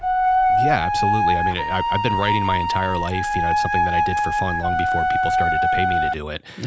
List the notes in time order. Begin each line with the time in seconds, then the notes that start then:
0.00 F#5
0.76 G#5
1.56 A#5
3.08 G#5
4.61 F#5